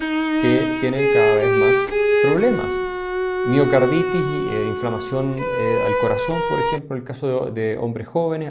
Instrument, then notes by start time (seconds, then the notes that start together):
violin
0.00 D#4
0.96 G#4
1.40 G4
1.90 G#4
2.38 F#4
5.37 B4
6.30 A#4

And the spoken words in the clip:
que tienen cada vez más problemas. Miocarditis, eh, inflamación eh, al corazón, por ejemplo, en el caso de, de hombres jóvenes.